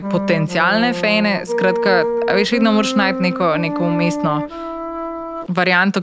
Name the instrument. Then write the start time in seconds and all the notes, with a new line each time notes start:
bassoon
0.00 G3
0.47 F3
1.45 A#3
2.49 C4
3.48 D4
4.48 E4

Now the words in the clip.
potencijalne fene. Skratka, veš, vedno moraš najti neko, neko umestno varianto,